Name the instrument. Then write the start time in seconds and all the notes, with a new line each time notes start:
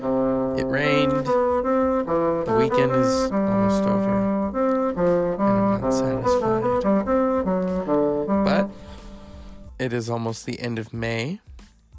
bassoon
0.00 C3
0.82 C4
1.25 B3
1.63 C4
2.06 E3
2.46 A3
2.69 B3
2.88 C4
3.30 G3
4.52 C4
4.95 F3
5.37 G3
5.80 C3
6.22 B3
6.40 A3
6.61 B3
6.83 G3
7.05 C4
7.44 F#3
7.85 D3
8.26 G3